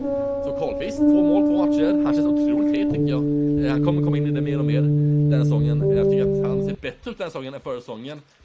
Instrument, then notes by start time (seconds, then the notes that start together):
tuba
0.00 C#4
0.96 D4
2.90 D3
5.80 G3